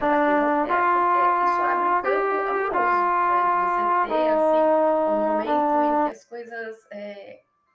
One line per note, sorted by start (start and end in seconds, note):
0.00 0.68 D4
0.68 2.04 F4
2.04 2.72 G4
2.73 4.09 F4
4.09 5.45 D#4
5.45 6.12 D4